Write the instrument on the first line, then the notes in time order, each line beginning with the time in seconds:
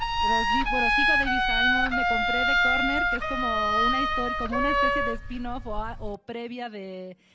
oboe
0.00 A#5
0.65 G#5
1.25 F#5
1.90 F5
3.20 D#5
4.51 C#5